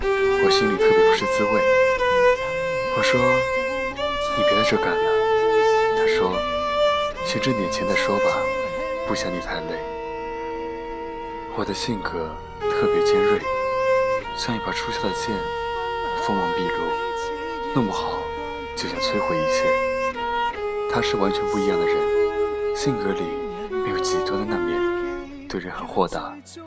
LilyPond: \new Staff \with { instrumentName = "violin" } { \time 4/4 \tempo 4 = 76 g'4 a'8 c''4 b'8 c''4~ | c''4 d''4 a'2 | d''4 c''2. | ais'1 |
gis'4 c''4 ais'2~ | ais'1 | c''4. ais'8 gis'2~ | gis'2 fis'4 f'4 | }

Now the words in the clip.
我心里特别不是滋味。我说：“你别在这干了。”他说：“先挣点钱再说吧，不想你太累。”我的性格特别尖锐，像一把出鞘的剑。锋芒毕露，弄不好就想摧毁一切。他是完全不一样的人，性格里没有极端的那面，对人很豁达，